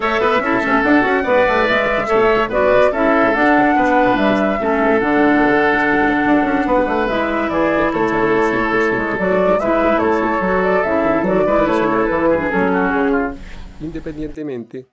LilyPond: <<
  \new Staff \with { instrumentName = "flute" } { \time 4/4 \tempo 4 = 144 e''2 fis''2 | e''2 d''4 e''4 | fis''2 e''2 | fis''1~ |
fis''4 e''4 d''4 cis''4~ | cis''2 d''4 e''4 | cis''4. d''8 e''4 d''4 | cis''4 b'4 a'4 gis'4 | }
  \new Staff \with { instrumentName = "oboe" } { \time 4/4 cis''8 b'8 a'2 d''4~ | d''4 cis''4 b'4 a'4~ | a'4 b'2 a'4~ | a'1 |
b'2 gis'4 a'4~ | a'2. b'4 | a'2.~ a'8 b'8~ | b'8 a'4 gis'4 fis'4 f'8 | }
  \new Staff \with { instrumentName = "clarinet" } { \time 4/4 a'4 e'8 cis'8 d'8 fis'8 b'4~ | b'4 a'4 fis'4 e'4 | d'2. cis'4 | d'1~ |
d'4 e'2.~ | e'2 fis'4 e'4~ | e'4 fis'4 e'4 fis'8 e'8~ | e'4.~ e'16 d'16 cis'2 | }
  \new Staff \with { instrumentName = "bassoon" } { \time 4/4 a8 b8 cis'8 a8 d'8 cis'8 b8 a8 | gis4 a4 b4 cis'4 | d'4 b4 g4 a4 | d2. d'8 cis'8 |
b8 a8 gis4 e4 a4~ | a4. gis8 fis4 gis4 | a4 fis4 cis4 fis8 gis8 | a4 e4 fis4 cis4 | }
>>